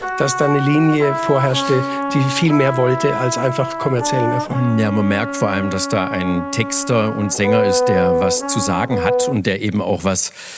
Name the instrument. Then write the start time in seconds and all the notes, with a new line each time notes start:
trombone
0.01 F#4
1.00 E4
1.51 C#4
2.48 E4
3.99 D4
4.50 C#4
7.39 B3
8.38 C#4
8.88 B3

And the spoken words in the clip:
dass da eine Linie vorherrschte, die viel mehr wollte als einfach kommerziellen Erfolg. Ja, man merkt vor allem, dass da ein Texter und Sänger ist, der was zu sagen hat und der eben auch was